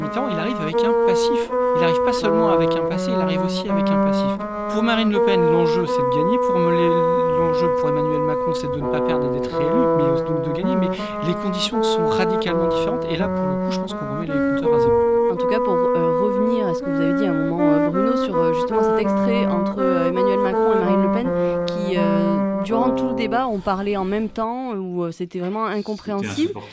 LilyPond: \new Staff \with { instrumentName = "bassoon" } { \time 4/4 \tempo 4 = 82 gis4 ais4 b4 e4 | fis4 g4 gis4 ais4 | b1 | b,4 e4. fis8 gis4 |
a4 e4 fis4 gis8 cis'8 | ais4 b2 cis'4 | d'8 c'8 b8 a8 g4 c'8 b8 | a8 g8 f4 g4 c4 | }